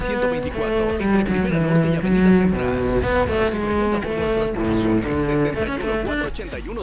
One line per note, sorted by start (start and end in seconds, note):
0.00 0.48 B3
0.53 0.99 A3
0.99 1.25 G3
1.27 1.49 F#3
1.49 2.00 E3
2.02 2.52 F#3
2.52 3.02 B2
3.02 3.27 B3
3.27 3.52 A3
3.52 4.02 G#3
4.04 4.54 A3
4.56 5.03 A2
5.03 5.54 D3
5.54 5.67 A3
5.67 5.79 C#4
5.81 6.06 A3
6.07 6.29 D4